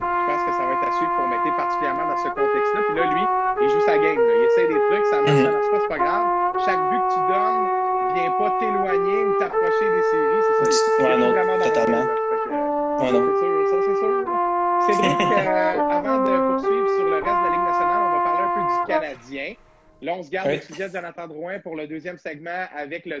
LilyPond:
\new Staff \with { instrumentName = "trombone" } { \time 4/4 \tempo 4 = 101 f'1 | gis'4 fis'4 gis'4 ais'4 | gis'2 f'4 fis'4~ | fis'2. g'4 |
a'1~ | a'4 d'4 g'2 | f'2 dis'8 d'8 c'4 | g'4 f'2~ f'8. dis'16 | }